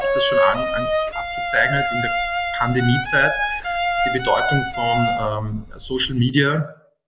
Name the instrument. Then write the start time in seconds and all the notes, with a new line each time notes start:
violin
0.00 C#5
0.54 D#5
1.12 F5
2.77 F#5
3.05 G#5
3.63 F5
4.18 F#5
4.73 F5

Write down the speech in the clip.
sich das schon an, an, abgezeichnet in der Pandemiezeit, dass die Bedeutung von ähm, Social Media